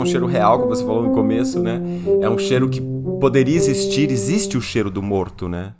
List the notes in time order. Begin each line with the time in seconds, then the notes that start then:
0.00 F3
0.55 B3
1.02 C4
1.52 F3
2.05 G3
2.55 C3
3.05 F#3
3.55 G3